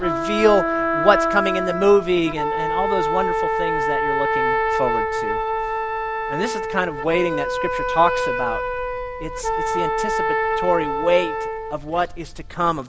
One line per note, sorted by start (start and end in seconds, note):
0.00 2.35 E4
2.35 7.05 A4
7.08 9.43 B4
9.43 11.78 A4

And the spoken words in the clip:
reveal what's coming in the movie and, and all those wonderful things that you're looking forward to. And this is the kind of waiting that Scripture talks about. It's, it's the anticipatory wait of what is to come, of